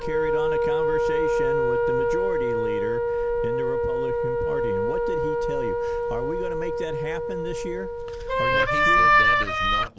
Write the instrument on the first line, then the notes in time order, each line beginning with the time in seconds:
oboe
0.00 A#4
8.28 C5
8.66 D5
9.46 D#5